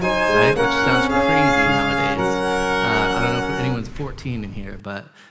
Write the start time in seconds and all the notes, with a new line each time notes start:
0.00 F#3 D#4 C5 G#5
0.27 G#3
0.54 A#3 C#4 A#4 F#5
0.85 C4
1.09 C#4 G#4 F5
1.65 C#3
2.16 F#3 A#4 F#5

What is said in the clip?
right? Which sounds crazy nowadays. Uh, I don't know if anyone's 14 in here, but